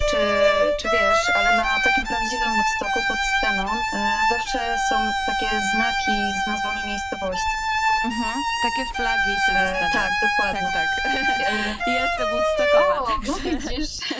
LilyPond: \new Staff \with { instrumentName = "violin" } { \time 4/4 \tempo 4 = 148 d''2 e''4 f''4 | g''4 a''2 g''4~ | g''4 a''2 g''4~ | g''1~ |
g''2 a''2 | ais''2 g''2 | gis''2 g''2~ | g''4 f''4 dis''4 d''4 | }